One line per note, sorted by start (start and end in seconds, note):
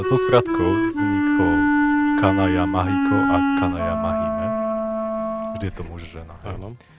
0.00 0.44 F#4
0.44 0.91 E4
0.93 2.82 D4
2.82 3.76 C#4
3.76 5.66 A3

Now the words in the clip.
zo svratkov vznikol Kanaya Mahiko a Kanaya Mahime. Vždy je to muž žena. hej? áno.